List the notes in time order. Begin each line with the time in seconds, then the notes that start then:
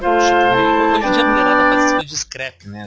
0.00 A3 F4 C5 F5
0.53 E4 A5
1.00 B3 D4 D5 G5